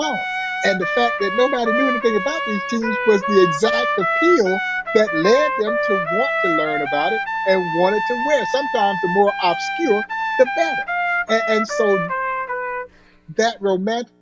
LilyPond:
\new Staff \with { instrumentName = "trumpet" } { \time 4/4 \tempo 4 = 149 fis''2 d''4 cis''4 | d''4 cis''2 b'4 | cis''4 d''4 e''4 fis''4 | e''8 d''8 c''4 d''4 e''4~ |
e''8 f''8 g''4 a''2~ | a''2. g''4~ | g''4 a''4 g''4 f''4 | e''4 d''4 c''4 b'4 | }